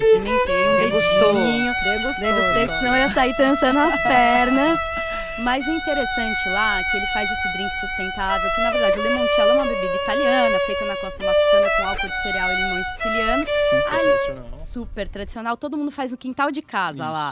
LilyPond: \new Staff \with { instrumentName = "violin" } { \time 4/4 \tempo 4 = 134 a'8 b'8 cis''4 d''4 fis''4~ | fis''4 e''4 fis''4 e''4~ | e''1~ | e''8 fis''2.~ fis''8~ |
fis''2~ fis''8 e''4 d''8 | cis''8 d''4 cis''2~ cis''8~ | cis''4 d''4 e''8 fis''16 g''16 fis''4~ | fis''4 e''4 d''4 cis''4 | }